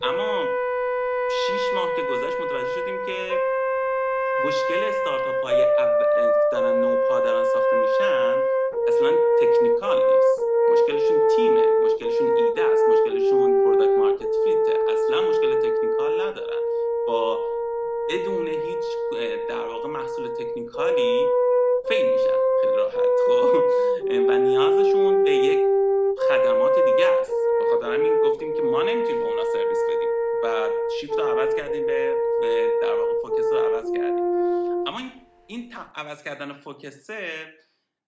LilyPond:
\new Staff \with { instrumentName = "horn" } { \time 4/4 \tempo 4 = 55 b'2. c''4~ | c''4 d''4 c''2 | ais'4 c''8 ais'8 a'4 ais'8 a'8 | g'4 a'2 ais'4~ |
ais'2. b'4 | c''4 b'4 g'2 | c''4 ais'8 a'8 ais'2~ | ais'8 a'8 ais'4. a'8 f'4 | }